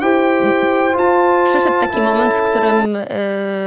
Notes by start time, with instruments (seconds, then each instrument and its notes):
0.00 tuba E4, trombone G4, horn C5, trumpet G5
0.92 trombone F4, tuba F4, trumpet A5
1.88 tuba C#4, trombone E4, horn A4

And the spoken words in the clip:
m, Przyszedł taki moment, w którym y,